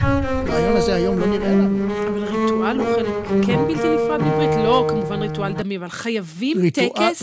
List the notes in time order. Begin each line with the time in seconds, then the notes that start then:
0.01 C#4
0.22 C4
0.48 A#3
1.18 G#3
1.41 G3
1.87 G#3
2.31 A3
2.82 A#3
3.02 G#3
3.27 G3
3.51 D#3
3.75 A#3
4.20 D#3